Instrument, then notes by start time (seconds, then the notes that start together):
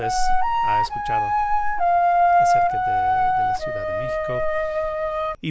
flute
0.00 F#5
0.41 A#5
0.89 G#5
1.79 F5
2.68 F#5
3.58 D#5